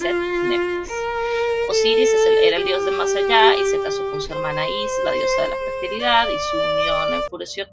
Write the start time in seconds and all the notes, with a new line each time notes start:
0.00 F4
0.88 A#4
1.70 A4
2.55 G4
4.30 C5
5.99 D5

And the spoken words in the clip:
Set, Neftis. Osiris era el dios de más allá y se casó con su hermana Is, la diosa de la fertilidad, y su unión enfureció